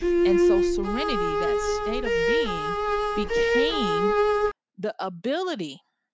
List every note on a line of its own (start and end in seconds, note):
0.02 0.84 F4
0.84 2.05 G#4
2.05 2.45 A#4
2.45 3.28 G#4
3.29 3.70 A#4
3.70 4.51 G#4